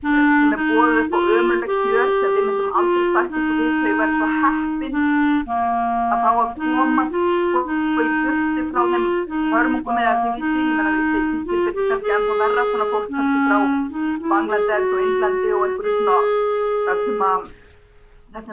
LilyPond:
\new Staff \with { instrumentName = "clarinet" } { \time 4/4 \tempo 4 = 110 d'4 dis'4 f'4 g'4~ | g'4 f'4 dis'2~ | dis'4 d'4 ais2 | dis'4 f'4 dis'2 |
f'4 dis'4 ais4 dis'4~ | dis'4 f'8 g'8 gis'2 | cis'4. dis'8 e'8 gis'8 fis'4~ | fis'4 gis'2. | }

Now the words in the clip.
eh, sem er bóðið upp á ömurlega kjör sem við myndum aldrei sagt okkur við þau væri svo heppin að fá að komast sko í burti frá þeim hörmungum eða þið viti, ég menna því, því tilfelli kannski ennþá verra svona fólk kannski frá Bangladesh og Indlandi og einhverju svona þar sem að þess